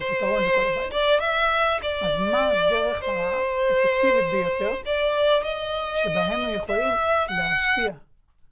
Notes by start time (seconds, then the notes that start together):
0.00 C5
0.91 D5
1.20 E5
1.82 D5
3.01 C5
4.85 D5
5.43 D#5
6.68 E5
7.28 F#5